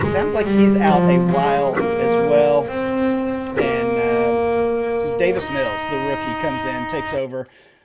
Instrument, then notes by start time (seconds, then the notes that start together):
double bass
0.02 G#3
0.44 G3
0.88 F3
1.32 G#3
1.79 A#3
2.67 C4
3.59 A#3
5.39 D#4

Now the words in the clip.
Sounds like he's out a while as well, and um, Davis Mills, the rookie, comes in, takes over,